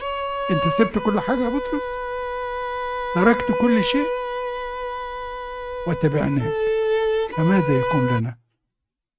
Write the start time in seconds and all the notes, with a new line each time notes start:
0.00 C#5
0.94 B4
6.38 A4
7.31 B4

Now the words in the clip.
انت سبت كل حاجة يا بطرس؟ تركت كل شيء وتبعناك فماذا يكون لنا؟